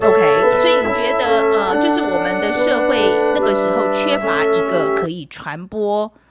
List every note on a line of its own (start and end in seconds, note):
0.00 0.39 A3
0.00 0.85 A4
0.00 0.41 C#5
0.00 1.70 E5
0.41 0.85 B3
0.41 0.82 B4
0.82 1.26 C#4
0.82 1.26 E4
0.82 2.51 A4
1.26 1.68 A3
1.26 1.68 C#4
1.69 4.21 D4
1.69 2.11 D4
1.69 3.39 F#5
2.11 2.53 C#4
2.55 2.98 B3
2.55 4.23 B4
2.98 3.37 A3
3.37 4.21 G3
3.37 5.06 E5
4.21 5.06 A3
4.21 5.05 C#4
4.21 4.65 A4
4.66 5.06 G4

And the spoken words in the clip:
OK，所以你觉得，呃，就是我们的社会那个时候缺乏一个可以传播